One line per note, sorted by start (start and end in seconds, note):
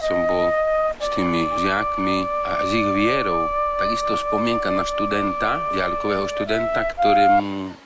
0.00 0.92 D#5
0.99 6.46 D5
6.46 6.92 E5
6.97 7.40 F5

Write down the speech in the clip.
som bol s tými žiakmi a s ich vierou, takisto spomienka na študenta, ďalkového študenta, ktorému